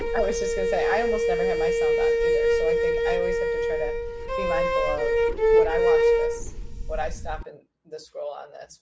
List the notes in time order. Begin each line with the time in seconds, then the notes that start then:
0.00 A#4
4.28 C5
4.97 A#4
5.37 A4
5.68 A#4